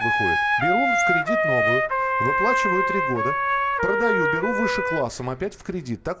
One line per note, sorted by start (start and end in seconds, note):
0.00 0.60 G#5
0.60 1.23 F5
1.26 1.89 D#5
1.89 3.16 C5
3.16 3.78 C#5
3.78 4.42 A#4
4.42 5.05 B4